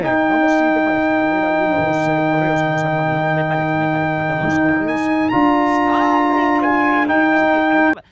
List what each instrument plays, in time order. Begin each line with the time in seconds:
0.00 tuba D#4, trombone D#4, horn A#4, trumpet G5
1.77 tuba D#3
4.43 tuba D#4
4.87 trumpet G#5
5.28 tuba D4, trombone F4, trumpet A#5
6.62 trumpet G#5
7.07 trombone D#4, tuba D#4, trumpet G5